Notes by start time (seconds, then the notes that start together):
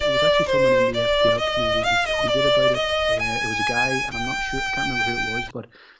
0.00 D5
0.46 C5
0.93 D5
1.37 D#5
1.83 F5
2.05 D#5
2.28 D5
2.74 D#5
3.19 G#5
4.11 G5